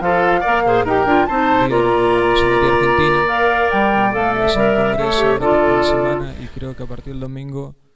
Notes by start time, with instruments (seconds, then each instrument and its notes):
0.00 bassoon F3, clarinet F4, oboe A4, flute F5
0.40 clarinet A#4, oboe D5
0.46 bassoon A#3
0.65 clarinet G#4, oboe C5
0.84 bassoon D#4, clarinet G4, oboe A#4, flute G5
1.05 bassoon D4, clarinet F4
1.25 bassoon C4, clarinet D#4, oboe C5, flute A5
1.68 bassoon A#3, clarinet F4, oboe D5, flute A#5
3.26 clarinet A#4, flute F5
3.70 bassoon G3, flute G5
4.11 bassoon A3, clarinet A4, flute F5
4.33 flute E5
4.53 bassoon G3, clarinet A#4
4.98 bassoon A3, clarinet A4, oboe C#5
5.17 clarinet G4
5.37 bassoon D3, clarinet F4, oboe A4, flute D5